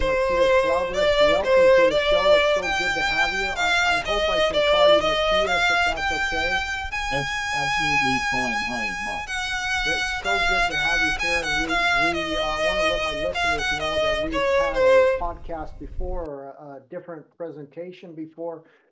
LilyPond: \new Staff \with { instrumentName = "violin" } { \time 4/4 \tempo 4 = 126 c''2 d''4 c''4 | d''4. g''2 f''8~ | f''8 dis''4 d''4 dis''4 f''8~ | f''8 g''2 gis''4.~ |
gis''2.~ gis''8 fis''8~ | fis''4. f''4 fis''4 gis''8 | fis''8 f''4 dis''2~ dis''8 | f''8 fis''8 dis''4 cis''4 c''4 | }